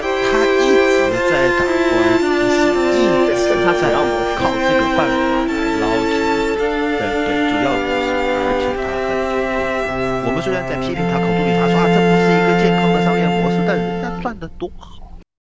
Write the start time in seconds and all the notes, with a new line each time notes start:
0.00 E4 G4 C5 G5
1.10 F4 A5
1.66 E4
2.20 D4 D5
2.74 C4
3.30 A#3 G5
4.38 C4 E4 C5
4.93 A#4
5.46 C#4 A4 A5
6.58 D4 F5
7.66 B3 G4
8.75 C4 E5
9.86 C3
10.92 F3 A4 F5